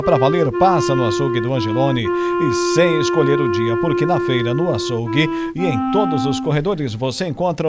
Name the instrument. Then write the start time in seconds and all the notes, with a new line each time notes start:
clarinet
0.00 G4
0.50 F4
1.52 E4
2.01 F4
5.02 E4
5.53 C4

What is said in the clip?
para valer passa no açougue do Angelone e sem escolher o dia, porque na feira, no açougue e em todos os corredores você encontra